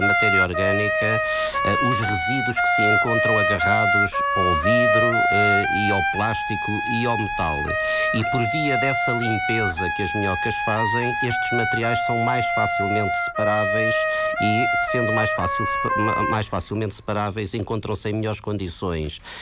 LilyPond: \new Staff \with { instrumentName = "trumpet" } { \time 4/4 \tempo 4 = 117 f''4 dis''2 cis''4 | fis''4 f''4 dis''4 f''4 | cis''4 dis''4 f''4 g''4 | gis''2. dis''4 |
f''2 fis''4 gis''4~ | gis''4 ais''8 gis''8 fis''4 f''4~ | f''2 dis''2 | f''4 dis''4 cis''4 c''4 | }